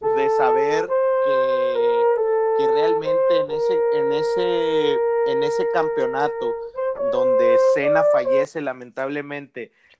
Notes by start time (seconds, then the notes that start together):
0.01 A4
0.88 C5
1.75 A#4
2.16 A4
3.04 C5
3.48 A#4
6.74 C5
6.96 C#5
7.14 C5
7.82 D5
8.25 C5